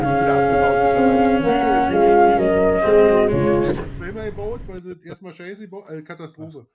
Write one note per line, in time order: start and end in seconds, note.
0.00 0.47 C#3
0.00 2.82 C#4
0.00 1.42 G#4
0.00 1.41 F5
0.51 0.96 C#4
0.96 1.43 C4
1.43 1.90 A#3
1.43 1.89 A#4
1.43 1.91 F#5
1.89 2.36 G#3
1.89 2.36 F4
1.89 2.38 F5
2.36 2.83 F#3
2.36 2.82 A#4
2.36 3.29 D#5
2.82 3.31 G#3
2.82 3.28 C4
2.82 3.06 G#4
3.08 3.31 F#4
3.28 3.79 C#3
3.28 3.74 G#3
3.28 3.78 F4
3.28 3.76 C#5